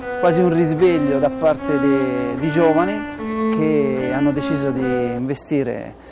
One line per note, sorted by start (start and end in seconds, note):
0.00 0.80 B3
0.80 1.58 C4
1.58 2.38 C#4
2.39 3.18 D4
3.18 3.98 A3
3.98 4.36 D4
4.36 4.76 C#4
4.80 5.19 B3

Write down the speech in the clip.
quasi un risveglio da parte di giovani che hanno deciso di investire